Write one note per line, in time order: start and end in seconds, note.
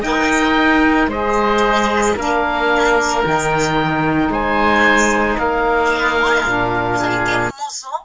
0.00 1.07 D#4
0.00 1.10 A#4
0.00 1.07 D#5
0.00 1.10 G5
1.07 2.14 G#3
1.07 2.16 G#4
1.07 2.15 C5
1.07 2.16 D#5
2.15 3.23 A#3
2.15 3.23 D4
2.15 4.30 A#4
2.15 3.23 F5
3.24 4.29 D#3
3.24 6.45 D#4
3.24 4.32 G5
4.29 5.36 G#3
4.29 5.38 C5
4.29 5.38 G#5
5.38 6.45 A#3
5.38 6.98 A#4
5.38 7.51 F5
6.45 7.51 A#2
6.45 7.51 D4
6.98 7.51 G#4